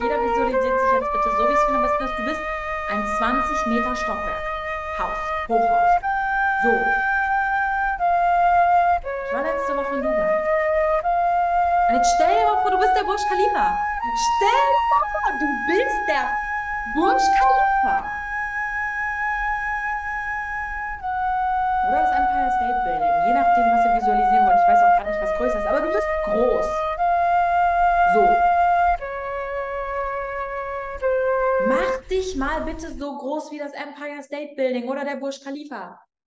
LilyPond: \new Staff \with { instrumentName = "flute" } { \time 4/4 \tempo 4 = 60 ais'8 c''8 d''4 dis''2~ | dis''4. f''8 g''2 | f''4 cis''4 dis''4 f''4~ | f''8 fis''8 gis''4 ais''4 gis''4~ |
gis''4 g''4 gis''2~ | gis''4 fis''2 f''4 | fis''8 f''8 dis''2 f''4~ | f''4 cis''2 c''4 | }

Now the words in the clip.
Jeder visualisiert sich jetzt bitte so, wie es für ihn am besten ist. Du bist ein 20 Meter Stockwerk. Haus, Hochhaus. So. Ich war letzte Woche in Dubai. Und jetzt stell dir mal vor, du bist der Burj Khalifa. Stell dir mal vor, du bist der Burj Khalifa. Oder das Empire State Building, je nachdem, was ihr visualisieren wollt. Ich weiß auch gerade nicht, was größer ist, aber du bist groß. So. Mach dich mal bitte so groß wie das Empire State Building oder der Burj Khalifa.